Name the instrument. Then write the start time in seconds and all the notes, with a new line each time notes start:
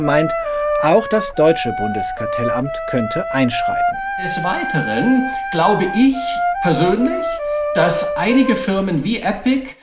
flute
0.00 E5
0.44 D5
0.88 C#5
1.32 F#5
2.17 D5
2.62 E5
3.50 F5
3.92 G5
6.12 F5
6.54 G5
6.72 F5
6.98 E5
7.38 D5
8.27 C5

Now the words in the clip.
meint, auch das deutsche Bundeskartellamt könnte einschreiten. Des Weiteren glaube ich persönlich, dass einige Firmen wie Epic